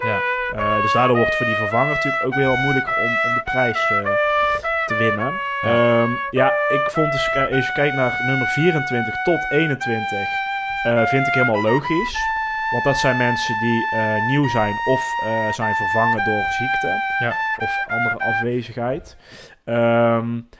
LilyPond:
\new Staff \with { instrumentName = "trumpet" } { \time 4/4 \tempo 4 = 104 b'4 cis''4 dis''4 e''4 | fis''4 e''4 fis''8 e''8 d''4 | e''8 d''8 cis''2 d''4 | e''4 fis''2.~ |
fis''4 g''2 f''4 | b''16 ais''16 b''8 a''2.~ | a''4 ais''2 a''4 | g''2 a''8 g''8 f''8 g''8 | }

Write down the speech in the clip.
Ja, Eh, dus daardoor wordt voor die vervanger natuurlijk ook weer wel moeilijker om, om de prijs eh, te winnen. Ja. Ja. ja, ik vond dus, als je kijkt naar nummer 24 tot 21, eh, vind ik helemaal logisch. Want dat zijn mensen die nieuw zijn of zijn vervangen door ziekte Ja. of andere afwezigheid. Ehm,